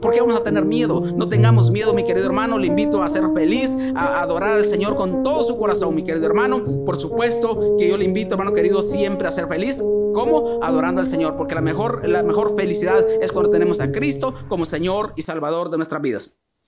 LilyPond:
\new Staff \with { instrumentName = "tuba" } { \time 4/4 \tempo 4 = 135 ais4 dis4 f4 ais,4 | ais4 c'4 d'4 dis'4 | c'4 cis'4 gis4 cis'8 c'8 | ais8 gis8 fis4 gis4 cis4 |
ais4 gis4 fis4 gis4 | cis'2 gis4 ais4 | c'4 cis'4 cis4 gis4~ | gis4 a4 gis4 cis4 | }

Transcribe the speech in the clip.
¿Por qué vamos a tener miedo? No tengamos miedo, mi querido hermano. Le invito a ser feliz, a adorar al Señor con todo su corazón, mi querido hermano. Por supuesto que yo le invito, hermano querido, siempre a ser feliz ¿Cómo? Adorando al Señor, porque la mejor, la mejor felicidad es cuando tenemos a Cristo como Señor y Salvador de nuestras vidas.